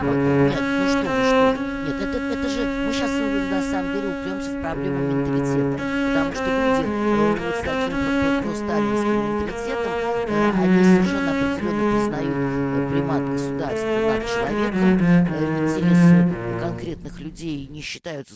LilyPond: \new Staff \with { instrumentName = "cello" } { \time 4/4 \tempo 4 = 114 cis4 cis'4 c'4 cis'4~ | cis'1~ | cis'4 cis2 cis'4 | c'4 gis4 ais8 c'8 cis'4 |
gis2 ais4. gis8 | fis4 cis'4 gis4 cis4~ | cis2 a4 ais8 gis8 | fis8 f8 dis4 f4 ais,4 | }